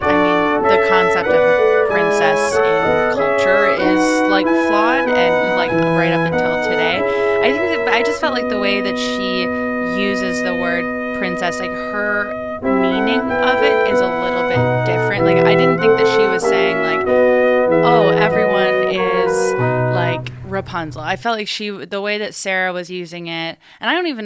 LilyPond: <<
  \new Staff \with { instrumentName = "trumpet" } { \time 4/4 \tempo 4 = 95 d''4 e''4 fis''4 gis''4 | fis''4 e''4 fis''4 gis''4 | fis''4 gis''4 fis''4 e''4~ | e''4 dis''2.~ |
dis''1 | e''8 fis''8 g''4 fis''2 | e''4 fis''4 e''4 dis''4 | e''8 dis''16 e''16 dis''4 cis''8 b'4. | }
  \new Staff \with { instrumentName = "horn" } { \time 4/4 a'2 d''4. cis''8~ | cis''8 dis''8 cis''4 b'2~ | b'2~ b'8 a'8 gis'4 | ais'4 b'2.~ |
b'1 | g'8 a'8 b'2~ b'8 a'8 | g'4 a'4 g'8 fis'4. | gis'4 fis'2. | }
  \new Staff \with { instrumentName = "trombone" } { \time 4/4 fis'4 a'4 b'4 e'4 | a'4 gis'4 fis'4 e'4 | dis'4 e'4 dis'4 e'4~ | e'4 fis'2.~ |
fis'1 | e'2. dis'4 | b4 c'4 cis'4 b4~ | b2 ais4 dis'4 | }
  \new Staff \with { instrumentName = "tuba" } { \time 4/4 d'4 cis'4 b8 a8 gis4 | a8 b8 cis'4 dis'4 e'4 | b4 e4 b4 cis'4~ | cis'4 b2.~ |
b1 | c'4 b8 a8 b4 b,4 | e4 a4 ais4 b4 | e4 fis2 b,4 | }
>>